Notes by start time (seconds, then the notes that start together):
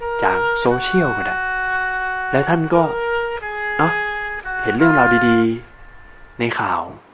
0.00 A#4
0.70 F#4
2.72 A#4
3.41 G#4
4.43 F#4
4.79 F4